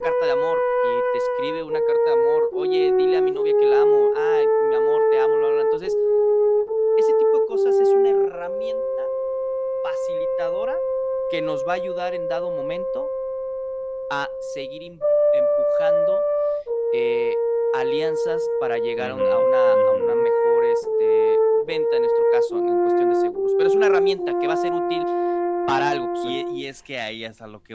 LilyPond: \new Staff \with { instrumentName = "horn" } { \time 4/4 \tempo 4 = 72 b'2 ais'4 fis'4 | gis'4 a'2 gis'4 | a'4 g'4 c''2~ | c''1~ |
c''2 d''2 | ais'2. c''4 | ais'4 a'4 ais'4 f'4 | g'4 f'2. | }